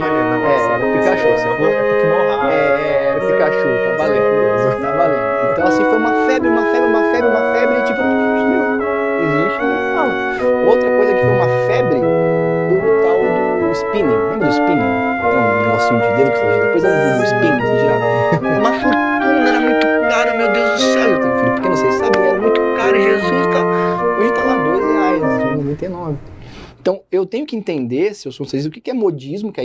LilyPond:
<<
  \new Staff \with { instrumentName = "trumpet" } { \time 4/4 \tempo 4 = 75 dis''2. f''8 dis''8~ | dis''2 e''4 fis''4 | gis''4 fis''2 e''4 | fis''4 dis''2 e''4~ |
e''2 f''2~ | f''4 g''8 gis''8 ais''4 gis''16 ais''16 gis''8 | g''4 f''4 dis''8 d''8 c''8 d''8 | dis''2 d''4 c''8 d''16 dis''16 | }
  \new Staff \with { instrumentName = "horn" } { \time 4/4 ais'4 gis'8 ais'8 c''4 cis''4~ | cis''4 c''4 cis''4 b'8 a'8 | gis'4 cis''4 gis'2 | fis'2. gis'4 |
a'2. d''4~ | d''4 dis''8. d''16 dis''8 d''8 dis''8 f''8~ | f''8 dis''4 d''8 c''4 g'4 | f'8 g'8 a'4 ais'2 | }
  \new Staff \with { instrumentName = "trombone" } { \time 4/4 fis'8 f'8 dis'4 gis'2 | ais'4 gis'2 fis'4 | e'2 dis'4 cis'4~ | cis'4 b2. |
cis'8 d'8 e'8 cis'8 d'8 e'8 f'4 | ais'4. gis'8 ais'8 gis'8 g'8 f'8 | g'16 gis'16 ais'4 gis'8 g'8 f'8 dis'8 d'8 | c'4 f'2 g'8 dis'8 | }
  \new Staff \with { instrumentName = "tuba" } { \time 4/4 dis'8 cis'8 c'8 ais8 gis4 cis'4 | fis4 gis4 cis'4 dis'4 | e'4 ais4 c'4 cis'4 | ais4 b4 b,4 e4 |
a8 b8 cis'8 a8 d'8 c'8 ais4~ | ais8 gis8 g4 gis8 ais8 c'8 d'8 | dis'4 ais4 c'4. ais8 | a8 g8 f4 ais8 c'8 dis'8 c'8 | }
>>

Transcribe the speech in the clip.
Esse é, não, é esse, era Pikachu. Era, se for... É Pokémon raro. É, era Pikachu, é, tá valendo. É valioso. Tá valendo. Então, assim, foi uma febre, uma febre, uma febre, uma febre, e tipo, sumiu existe, ninguém mais fala. Outra coisa que foi uma febre foi o tal do spinning. Lembra do spinning? Era um negocinho de dedo que você depois dá um Google Sim. spinning, você girava. É uma fortuna, era muito caro, meu Deus do céu. Eu tenho filho pequeno, vocês sabem, era muito caro, Jesus tal. Hoje tá lá dois reais, 1,99. Então, eu tenho que entender, se eu sou vocês, o que é modismo, que é